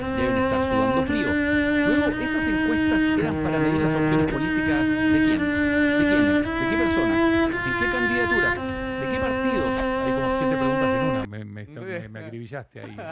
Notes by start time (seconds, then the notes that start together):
0.00 C4
1.07 D4
2.12 D#4
3.20 D#3
4.31 D#4
5.37 D4
6.43 E4
7.51 F4
8.56 C4